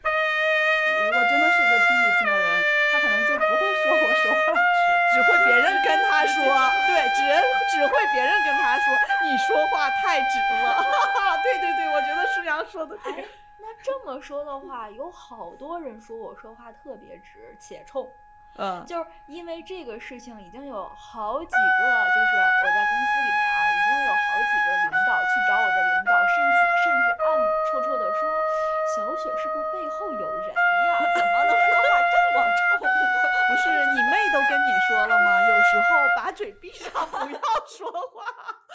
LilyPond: \new Staff \with { instrumentName = "trumpet" } { \time 4/4 \tempo 4 = 53 dis''4 f''4 d''4 dis''4 | f''4 g''2 gis''4 | g''2. gis''4~ | gis''1~ |
gis''2. fis''4 | gis''2 fis''4 f''4 | dis''2. f''4~ | f''4 fis''4 gis''8 fis''8 f''4 | }